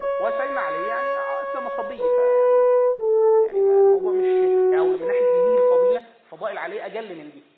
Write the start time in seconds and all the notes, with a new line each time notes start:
0.00 C#5
1.98 B4
2.99 A4
3.51 G4
3.99 F#4
5.00 B4